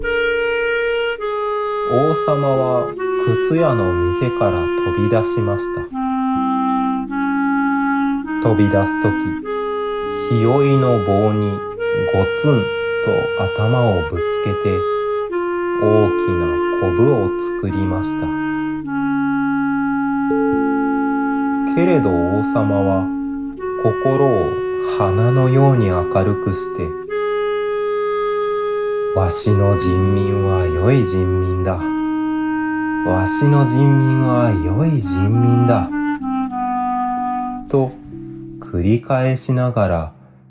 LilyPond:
\new Staff \with { instrumentName = "clarinet" } { \time 4/4 \tempo 4 = 51 ais'4 gis'4. fis'8 f'4~ | f'4 c'4 cis'4 dis'4 | gis'2 ais'2 | gis'4 f'2 dis'4 |
cis'1 | fis'2. gis'4~ | gis'4 fis'2 dis'4~ | dis'4.~ dis'16 cis'16 c'8 d'16 c'16 b4 | }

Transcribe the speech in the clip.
王様は靴屋の店から飛び出しました。飛び出すとき、日酔いの棒にゴツンと頭をぶつけて大きなコブを作りました。けれど王様は心を花のように明るくして、わしの人民は良い人民だ。わしの人民は良い人民だ。と繰り返しながら